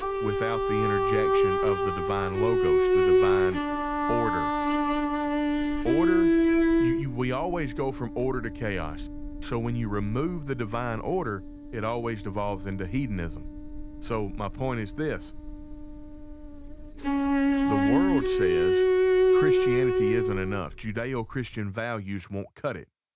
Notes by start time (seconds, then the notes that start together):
0.00 G4
2.34 F#4
3.53 D4
5.86 E4
7.02 D4
17.03 C#4
18.21 F#4